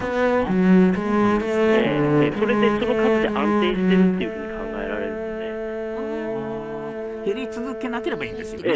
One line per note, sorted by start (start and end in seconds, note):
0.00 0.46 B3
0.47 0.94 F#3
0.95 1.40 G#3
1.40 1.85 A3
1.85 2.31 D3
2.34 2.80 G#3
2.80 3.27 A3
3.27 3.73 G#3
3.73 4.19 F#3
4.19 8.59 A3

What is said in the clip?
すよね。あそうなんですか、ええ、それでその数で安定してるっていうふうに考えられるので。あ減り続けなければいいんですよね。